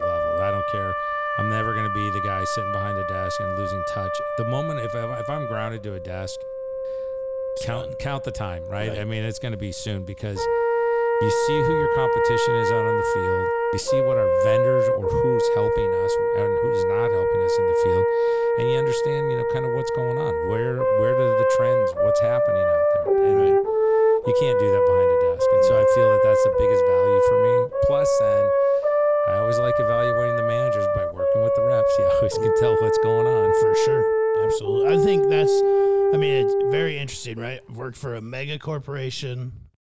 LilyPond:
\new Staff \with { instrumentName = "horn" } { \time 4/4 \tempo 4 = 52 d''1~ | d''4 c''2.~ | c''4 ais'2. | c''4 ais'2.~ |
ais'2 c''4 d''4 | g'8 a'8 b'4 c''4 b'4 | cis''4 d''2 cis''4 | a'2 g'2 | }